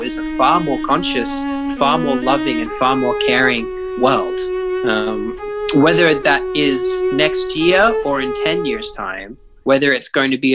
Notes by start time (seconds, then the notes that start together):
0.00 D#4
0.88 C#4
1.77 B3
2.21 D#4
2.65 G#4
3.58 F#4
5.38 G#4
6.23 F#4
7.59 G#4
7.83 A4
8.04 G#4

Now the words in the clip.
is a far more conscious, far more loving, and far more caring world. Um, whether that is next year or in 10 years' time, whether it's going to be